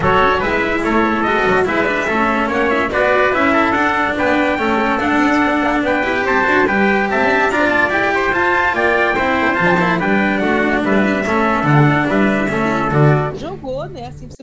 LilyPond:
<<
  \new Staff \with { instrumentName = "trumpet" } { \time 4/4 \tempo 4 = 144 cis''4 e''4 cis''4 dis''4 | e''2 fis''8 e''8 d''4 | e''4 fis''4 g''2 | fis''2 g''4 a''4 |
g''4 a''4 ais''8 a''8 g''4 | a''4 g''2 a''4 | g''4 fis''4 e''2 | fis''4 e''2 d''4 | }
  \new Staff \with { instrumentName = "trumpet" } { \time 4/4 a'4 b'4 a'2 | b'4 a'4 cis''4 b'4~ | b'8 a'4. b'4 a'4~ | a'2 b'4 c''4 |
b'4 e''4 d''4. c''8~ | c''4 d''4 c''2 | b'4 fis'4 b'4 a'4~ | a'4 b'4 a'2 | }
  \new Staff \with { instrumentName = "cello" } { \time 4/4 fis'4 e'2 fis'4 | e'8 d'8 cis'2 fis'4 | e'4 d'2 cis'4 | d'2~ d'8 g'4 fis'8 |
g'2 f'4 g'4 | f'2 e'4 f'8 e'8 | d'2. cis'4 | d'2 cis'4 fis'4 | }
  \new Staff \with { instrumentName = "double bass" } { \time 4/4 fis4 gis4 a4 gis8 fis8 | gis4 a4 ais4 b4 | cis'4 d'4 b4 a4 | d'2 b8 e'8 c'8 d'8 |
g4 c'4 d'4 e'4 | f'4 ais4 c'4 f4 | g4 a4 g4 a4 | d4 g4 a4 d4 | }
>>